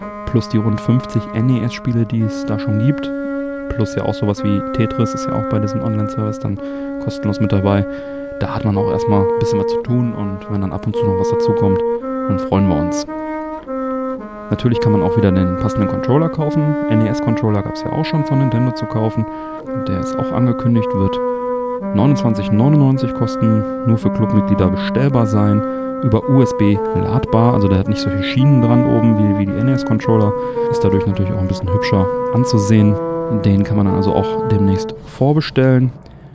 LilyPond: \new Staff \with { instrumentName = "bassoon" } { \time 4/4 \tempo 4 = 55 gis2 cis'2 | c'2 cis'2 | ais4 gis4 ais4 c'8 d'8 | dis'8 c'8 gis8 ais8 c'4 d'4 |
dis'2 c'4 b4 | g4 c'4 g4 c'4 | b8 a8 b8 cis'8 d'4 cis'8 b8 | ais8 fis8 b4 e4 a4 | }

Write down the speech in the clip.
plus die rund 50 NES-Spiele, die es da schon gibt, plus ja auch sowas wie Tetris ist ja auch bei diesem Online-Service dann kostenlos mit dabei, da hat man auch erstmal ein bisschen was zu tun und wenn dann ab und zu noch was dazukommt, dann freuen wir uns. Natürlich kann man auch wieder den passenden Controller kaufen. NES-Controller gab es ja auch schon von Nintendo zu kaufen. Der ist auch angekündigt, wird 29,99 kosten, nur für Clubmitglieder bestellbar sein, über USB ladbar, also der hat nicht solche Schienen dran oben wie, wie die NES-Controller, ist dadurch natürlich auch ein bisschen hübscher anzusehen. Den kann man dann also auch demnächst vorbestellen.